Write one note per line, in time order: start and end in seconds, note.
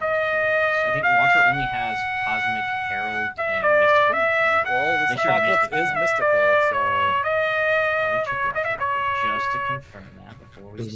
0.00 1.02 D#5
1.02 1.52 F5
1.52 3.33 F#5
3.37 3.62 E5
3.62 4.13 D5
4.13 4.64 E5
4.64 5.16 F#5
5.17 5.68 E5
5.71 5.95 F#5
5.95 6.21 E5
6.21 6.72 D5
6.72 7.23 C#5
7.23 8.26 D#5
8.26 8.52 C#5
8.54 8.64 D#5
8.64 8.77 E5
8.79 9.83 C#5